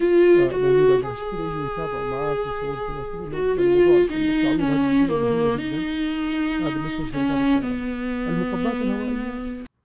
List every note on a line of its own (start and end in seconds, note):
0.00 0.49 F4
0.50 1.01 F#4
1.03 3.32 G#4
3.32 3.57 F#4
3.57 4.08 F4
4.09 4.59 D#4
4.59 5.08 C#4
5.08 5.58 A#3
5.58 7.10 D#4
7.13 7.62 C#4
7.62 9.65 B3